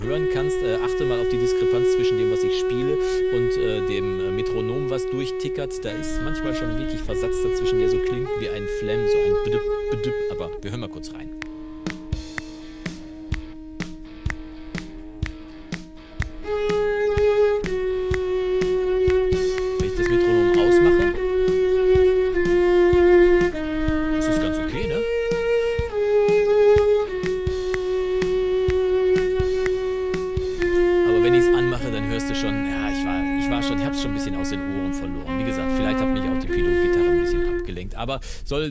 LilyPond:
\new Staff \with { instrumentName = "viola" } { \time 4/4 \tempo 4 = 51 fis'1~ | fis'4 dis'4 fis'4 gis'4~ | gis'4 dis'2.~ | dis'2 gis'4 fis'4~ |
fis'4 f'4 fis'4 f'4 | dis'4 ais'4 gis'4 fis'4~ | fis'2 f'4 cis'4~ | cis'2 c'4 f'4 | }